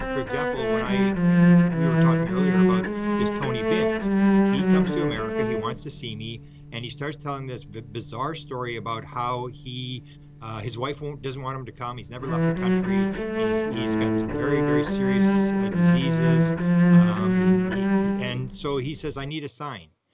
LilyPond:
\new Staff \with { instrumentName = "cello" } { \time 4/4 \tempo 4 = 105 c'8 b8 a8 g8 f4 e4 | fis4 gis4 a4 g4 | fis8 d8 a4 d2~ | d1~ |
d1~ | d4. e8 fis8 g8 a4 | a,4 d4 g4. f8 | e4 f4 fis4 g4 | }